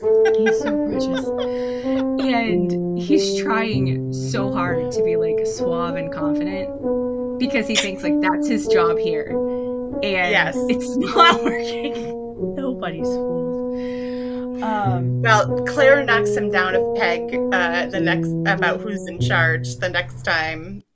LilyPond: \new Staff \with { instrumentName = "tuba" } { \time 4/4 \tempo 4 = 97 a4 d'8 c'8 b4 c'4 | f4 g4 c4 c'8 b8 | a4 b8 cis'8 d'8 cis'8 b4 | cis'4 d'4 a4 b4 |
cis'4 b4 ais2 | fis4 b2. | b,4 b8 ais8 gis4 ais4 | b4 e4 fis4 b,4 | }